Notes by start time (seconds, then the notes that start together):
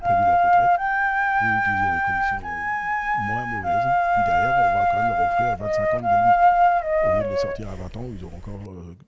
0.00 F5
0.77 G5
2.42 G#5
3.63 F5
5.59 D#5
6.01 F5
6.81 D#5
7.20 C#5